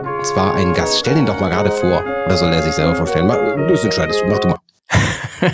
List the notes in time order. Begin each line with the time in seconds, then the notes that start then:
0.00 C#3 F4 G#4 C#5
0.52 C#4
0.78 B3 D#4
1.01 A#3 C#4 A#4 F#5
1.50 G#3 D#4 C5
1.80 G#4
2.04 C#4 C#5 F5
2.79 C4
3.05 A#3 F#4 F#5
3.29 G#3 G#4 F5
3.57 F#3 A#4 D#5
4.07 G#3 G#4 C5
4.33 F#4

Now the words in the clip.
Und zwar einen Gast. Stell den doch mal gerade vor. Oder soll er sich selber vorstellen? Mach, das entscheidest du. Mach du mal.